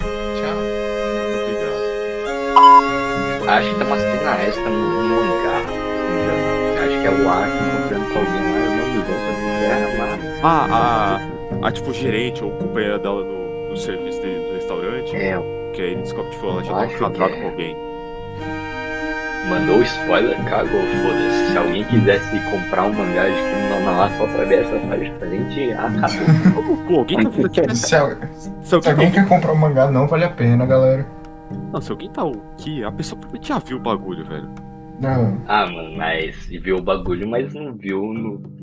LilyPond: <<
  \new Staff \with { instrumentName = "violin" } { \time 4/4 \tempo 4 = 53 dis''2 f''4 dis''4 | cis''4 dis''4 f''4 g''4 | gis''4 g''4 f''2~ | f''1~ |
f''16 g''2 gis''4 g''8.~ | g''16 gis''2 g''4.~ g''16~ | g''1~ | g''1 | }
  \new Staff \with { instrumentName = "violin" } { \time 4/4 c''2 cis''4 c''4 | ais'4 gis'2 g'4 | c''4 ais'2.~ | ais'1~ |
ais'1~ | ais'16 c''4 ais'2~ ais'8.~ | ais'1~ | ais'1 | }
  \new Staff \with { instrumentName = "viola" } { \time 4/4 gis'1 | f'4 dis'4 cis'8 c'8 dis'4~ | dis'2 d'2~ | d'1~ |
d'16 dis'2 f'4 dis'8.~ | dis'4~ dis'16 d'4 dis'4.~ dis'16~ | dis'1~ | dis'1 | }
  \new Staff \with { instrumentName = "cello" } { \time 4/4 gis2 cis'4 gis4 | ais4 c'4 cis'4 dis'4 | gis4 dis4 ais2~ | ais1~ |
ais16 dis'2 d'4 dis'8.~ | dis'16 c'4 ais4 dis'4.~ dis'16~ | dis'16 dis2.~ dis8.~ | dis1 | }
>>